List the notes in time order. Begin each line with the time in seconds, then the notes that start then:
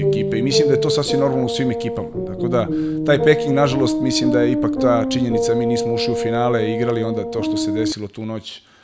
0.00 G3
0.50 A3
1.07 A#3
2.15 F#3
2.38 F3
2.64 D#3
3.17 A#3
3.70 D#4
4.22 D4
4.76 C4
5.30 A#3
7.38 D#4